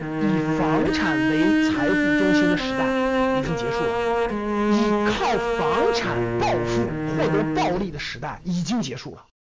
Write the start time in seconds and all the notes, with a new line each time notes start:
0.00 D#3
0.88 D#4
1.75 D4
2.58 C4
3.46 A#3
4.29 G#3
5.16 A#3
6.02 A#2
6.88 D#3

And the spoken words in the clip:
以房产为财富中心的时代已经结束了，以靠房产暴富、获得暴利的时代已经结束了。